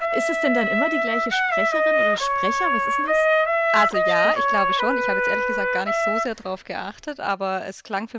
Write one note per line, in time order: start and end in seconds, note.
0.00 1.30 E5
1.30 1.51 F#5
1.51 1.72 E5
1.72 2.16 D#5
2.19 3.06 C#5
3.06 3.46 D#5
3.46 3.90 E5
3.93 4.35 D#5
4.35 4.79 C#5
4.79 5.85 B4
5.85 6.29 E5